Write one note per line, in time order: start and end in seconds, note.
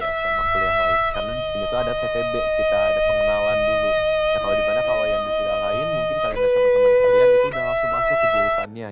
0.00 1.13 E5
1.13 6.33 D#5
6.35 7.51 B4
7.52 8.65 E5